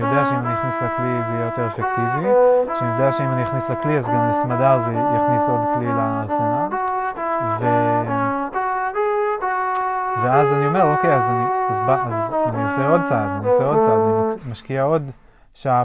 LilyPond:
\new Staff \with { instrumentName = "trombone" } { \time 4/4 \tempo 4 = 134 cis'4 e'2. | fis'4 b4 e'2~ | e'4 d'4 e'4 d'4~ | d'4 cis'4 d'4 fis'4 |
e'4 d'4 cis'4 fis'4 | gis'4 fis'2 gis'4 | fis'2. e'8 dis'8 | cis'2 b8 a4. | }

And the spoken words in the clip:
יודע שאם אני אכניס לכלי זה יהיה יותר אפקטיבי, שאני יודע שאם אני אכניס לכלי אז גם לסמדר זה יכניס עוד כלי לארסנל, ו... ואז אני אומר, אוקיי, אז אני, אז, אז אני עושה עוד צעד, אני עושה עוד צעד, אני משקיע עוד שעה